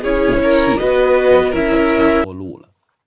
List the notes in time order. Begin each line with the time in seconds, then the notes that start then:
0.00 C#4 E4 G#4 C#5
0.43 A#4
0.77 B3 F#4 B4 D#5
1.49 C#4 E4 A#4 E5